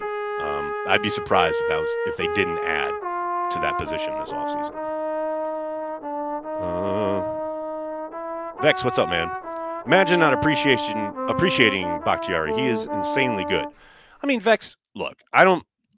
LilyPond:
\new Staff \with { instrumentName = "trombone" } { \time 4/4 \tempo 4 = 140 gis'2. ais'4~ | ais'4 gis'2 f'4~ | f'4 dis'4 d'4 dis'4~ | dis'2 d'4 dis'4~ |
dis'2. e'4 | fis'2 e'4 d'4~ | d'2 c'4. d'8 | e'4 a4 d'2 | }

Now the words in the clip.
um, I'd be surprised if that was if they didn't add to that position this offseason. Uh Vex, what's up, man? Imagine not appreciation appreciating Bakhtiari. He is insanely good. I mean, Vex, look, I don't